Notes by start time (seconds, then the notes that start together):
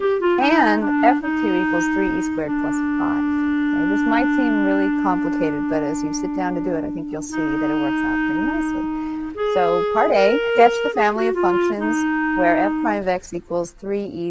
0.00 G4
0.20 F4
0.39 D#4
0.80 D4
1.21 D#4
2.43 D4
7.29 D#4
9.34 G#4
10.13 A#4
10.94 G#4
11.15 F#4
11.33 F4
11.77 D#4